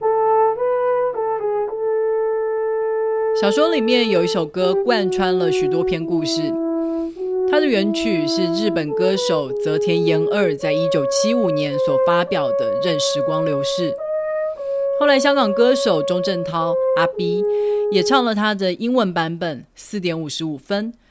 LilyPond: \new Staff \with { instrumentName = "horn" } { \time 4/4 \tempo 4 = 105 a'4 b'4 a'8 gis'8 a'4~ | a'1 | g'8 fis'2 e'4.~ | e'8 fis'4 e'2 a'8 |
b'8 gis'2 cis''4.~ | cis''8 c''4 cis''2~ cis''8~ | cis''8 dis''4 cis''2~ cis''8~ | cis''4 c''4 gis'2 | }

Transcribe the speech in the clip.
小说里面有一首歌贯穿了许多篇故事。它的原曲是日本歌手泽田研二在一九七五年所发表的《任时光流逝》。后来，香港歌手钟镇涛阿 B 也唱了他的英文版本四点五十五分，